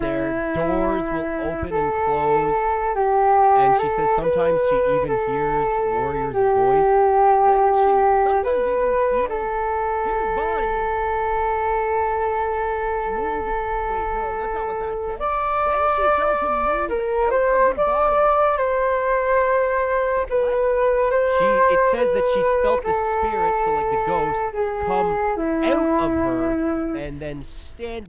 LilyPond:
\new Staff \with { instrumentName = "flute" } { \time 4/4 \tempo 4 = 71 e'2 a'4. g'8~ | g'8 a'8 b'4 a'4. g'8~ | g'2 b'4 a'4~ | a'1~ |
a'2 d''2 | ais'8 c''8 d''4 c''2 | b'4 c''4 b'4 a'4~ | a'4 gis'4 e'2 | }